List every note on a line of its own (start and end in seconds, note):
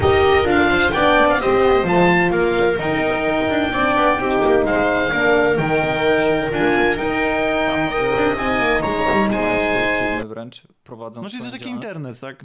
0.00 0.44 D#4
0.00 0.44 G4
0.00 0.70 A#4
0.00 0.48 D#5
0.44 0.90 D4
0.44 0.91 F4
0.44 0.91 F5
0.70 0.93 C5
0.91 1.39 B3
0.91 1.40 D4
0.91 1.40 D5
0.91 1.26 G5
1.29 1.40 F5
1.39 1.84 C4
1.39 1.83 G4
1.39 2.32 C5
1.39 1.87 D#5
1.83 2.30 F3
1.83 2.76 F4
1.83 2.31 A5
2.30 2.76 A#3
2.30 3.71 A#4
2.30 2.78 F5
2.79 3.49 D#4
2.79 3.72 D#4
2.79 4.65 G5
3.49 3.72 D4
3.72 3.96 C4
3.72 4.18 D4
3.72 4.19 D5
3.96 4.18 B3
4.18 4.42 C4
4.18 5.10 D#4
4.18 4.66 G4
4.45 4.64 A#3
4.64 5.11 G#3
4.64 5.12 C5
4.64 5.57 F5
5.10 5.58 A#3
5.10 5.56 D4
5.10 7.90 A#4
5.57 6.51 D#3
5.57 6.50 D#4
5.57 6.50 G5
6.50 6.96 D4
6.50 6.96 F4
6.50 6.97 G#5
6.96 8.12 D#4
6.96 7.90 D#4
6.96 8.36 G5
7.90 8.37 A#4
7.90 8.81 D#5
8.16 8.36 D4
8.36 8.58 C4
8.36 10.23 D#4
8.36 8.82 G#5
8.58 8.82 A#3
8.81 9.07 G#3
8.81 9.28 C#5
8.81 9.28 A#5
9.11 9.29 G3
9.29 10.22 G#3
9.29 10.23 C5
9.29 10.23 G#5